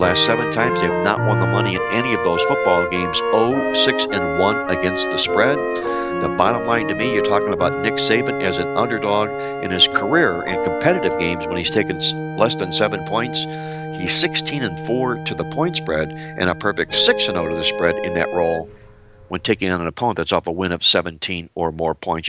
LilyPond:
<<
  \new Staff \with { instrumentName = "trumpet" } { \time 4/4 \tempo 4 = 103 dis''4 c''4 ais'4 d''4 | f''4 cis''4 dis''4 f''4 | dis''4 f''8 dis''8 cis''4 dis''4~ | dis''4 f''2.~ |
f''1 | g''1~ | g''1~ | g''4 gis''2. | }
  \new Staff \with { instrumentName = "horn" } { \time 4/4 ais'4 a'4 f'4 ais'4 | c''4 ais'4 gis'2 | fis'4 f'2 ais'4 | gis'1~ |
gis'2 ais'2~ | ais'1~ | ais'1~ | ais'4 c''2. | }
  \new Staff \with { instrumentName = "trombone" } { \time 4/4 g'4 f'8 dis'8 d'4 f'4~ | f'2 dis'4 cis'4~ | cis'4 c'4 cis'2 | c'4 cis'2.~ |
cis'2 d'2 | dis'1~ | dis'1~ | dis'1 | }
  \new Staff \with { instrumentName = "tuba" } { \time 4/4 dis4 f4 ais,4 ais4 | a4 ais4 c'4 cis'4~ | cis'4 a4 ais8 f8 fis8 dis8 | gis4 cis2.~ |
cis4 cis'4 ais2 | dis1~ | dis1~ | dis4 gis2. | }
>>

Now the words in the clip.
last seven times they have not won the money in any of those football games. 0 6 and 1 against the spread. The bottom line to me, you're talking about Nick Saban as an underdog in his career in competitive games when he's taken less than seven points. He's 16 and 4 to the point spread and a perfect 6 and 0 to the spread in that role when taking on an opponent that's off a win of 17 or more points.